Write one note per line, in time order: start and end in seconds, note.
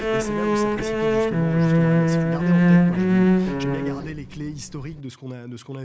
0.00 0.24 A3
0.24 0.78 G#3
0.80 1.31 A3
1.31 2.39 E3
2.39 2.92 F3
2.96 3.46 F#3
3.46 3.99 C#3